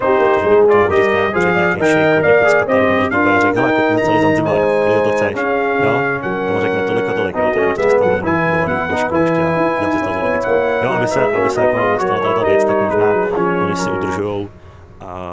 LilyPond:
<<
  \new Staff \with { instrumentName = "trumpet" } { \time 4/4 \tempo 4 = 135 c''4. d''8 dis''4 f''4 | g''4 f''4 dis''4 f''4 | g''4 ais''4 gis''2 | f''2 fis''2~ |
fis''8 dis''4 e''8 fis''8 gis''4 fis''8~ | fis''8 gis''2. fis''8~ | fis''4 e''4 dis''4 cis''4 | dis''8 cis''8 b'4 cis''4 ais'4 | }
  \new Staff \with { instrumentName = "horn" } { \time 4/4 g'4 gis'4 ais'4 c''8 d''8 | dis''4 d''4 c''4 ais'4~ | ais'2 c''2 | gis'2 ais'2~ |
ais'8 fis'4 gis'8 a'8 b'4.~ | b'2~ b'8 cis''4.~ | cis''8 ais'8 b'8 fis'4 gis'8 ais'4~ | ais'4 gis'2 fis'4 | }
  \new Staff \with { instrumentName = "trombone" } { \time 4/4 dis'4. f'8 g'4 gis'4 | ais'4. gis'8 g'4 f'4 | dis'1 | cis'1~ |
cis'8 dis'8 cis'8 b4 e'4. | dis'8 e'2.~ e'8~ | e'8 dis'4 cis'8 dis'8 f'8 fis'8 e'8 | dis'2 cis'2 | }
  \new Staff \with { instrumentName = "tuba" } { \time 4/4 c'8 ais8 gis4 g4 f4 | dis4 ais4 c'4 d'4 | dis'4 dis4 gis2 | cis'4 cis4 fis2~ |
fis8 b8 a8 gis8 fis8 e4 b8~ | b8 e4 e'8 dis'8 cis'8 b8 ais8~ | ais8 fis8 gis8 ais8 b4 fis4 | g4 gis8 fis8 f4 fis4 | }
>>